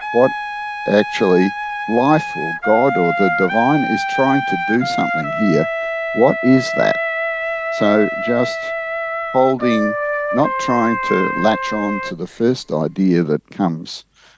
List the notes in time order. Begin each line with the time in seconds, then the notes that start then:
0.00 G#5
2.62 F5
3.48 G5
4.79 F5
5.23 E5
9.58 D5
10.43 C5